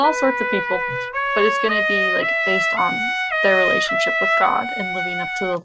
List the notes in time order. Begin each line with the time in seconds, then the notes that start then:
0.03 B4
1.13 C#5
1.68 D#5
2.21 E5
2.77 F#5
3.31 D#5
3.88 E5
4.43 F#5